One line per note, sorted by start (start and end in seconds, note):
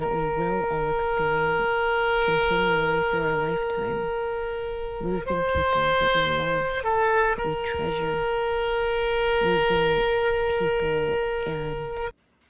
0.00 5.25 A#4
5.25 6.83 C5
6.83 7.36 A4
7.37 12.11 A#4